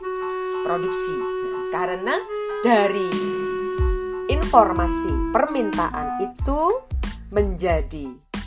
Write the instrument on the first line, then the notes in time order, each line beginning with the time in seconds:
clarinet
0.00 F#4
2.25 G#4
2.72 F#4
4.51 E4
5.41 D#4
5.87 B3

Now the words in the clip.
produksi. Karena dari informasi permintaan itu menjadi